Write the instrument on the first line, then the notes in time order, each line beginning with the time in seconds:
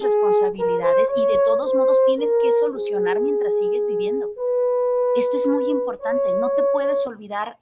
horn
0.00 G#4
0.58 A#4
0.81 C5
1.08 C#5
1.63 C5
2.18 A#4
2.74 G#4
4.36 B4
5.99 C#5